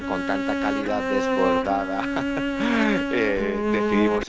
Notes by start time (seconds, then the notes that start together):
0.00 C#4
0.86 C4
1.65 C#4
3.37 G#3